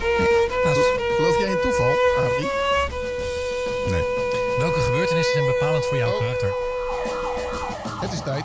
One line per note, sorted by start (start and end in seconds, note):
0.00 0.48 A#4
0.50 0.98 B4
0.98 1.46 A#4
1.46 2.41 B4
2.41 2.89 C#5
2.90 7.74 B4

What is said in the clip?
Nee, pas. Geloof jij in toeval, Adrie? Nee. Welke gebeurtenissen zijn bepalend voor jouw Oh. karakter? Het is tijd.